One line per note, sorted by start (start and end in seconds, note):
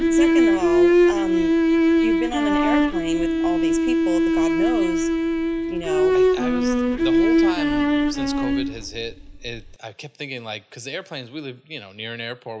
0.00 0.58 E4
0.60 1.14 F4
1.14 2.31 E4
2.32 2.91 D4
2.92 5.84 E4
5.84 6.38 F#4
6.38 6.96 B3
6.98 7.55 E4
7.55 8.13 D4
8.14 8.72 C#4